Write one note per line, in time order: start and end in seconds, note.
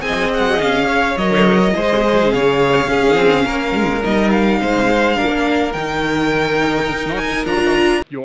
0.00 0.58 C4
0.00 1.14 G#4
0.00 0.85 D#5
0.00 0.30 G#5
0.33 0.61 F#5
0.58 1.15 C#4
0.58 1.17 F5
0.85 1.71 C#5
1.16 1.74 F#3
1.16 1.74 A#4
1.16 2.32 D#5
1.74 2.32 G#3
1.74 2.88 G#4
1.74 2.33 C5
2.32 2.87 C#3
2.32 2.89 C#5
2.32 4.03 F5
2.87 3.15 C#4
2.87 4.02 C#4
2.87 3.45 G#4
3.15 3.44 C4
3.45 3.74 A#3
3.45 4.59 A#4
3.75 4.03 G#3
4.03 4.61 G3
4.03 5.14 D#4
4.03 4.30 D#5
4.30 5.72 F5
4.60 5.18 G#3
4.60 5.16 C5
5.14 5.74 A#3
5.14 5.72 D4
5.14 8.02 A#4
5.72 6.88 D#3
5.72 7.45 D#4
5.72 7.15 G5
6.88 7.45 D#4
7.16 7.45 G#5
7.45 8.02 D4
7.45 8.02 F4
7.45 8.02 A#5